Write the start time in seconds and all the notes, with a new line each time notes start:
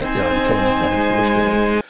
0.00 C4 D#4 C5 G#5
0.94 G#3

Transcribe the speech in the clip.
jetzt. Ja, die kann man sich gar nicht vorstellen